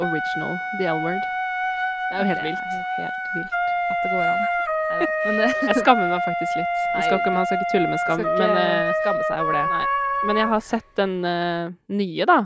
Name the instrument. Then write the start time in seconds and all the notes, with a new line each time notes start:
trumpet
0.00 F#5
3.51 F5
4.66 D#5
5.85 F5
8.22 D#5
9.37 C#5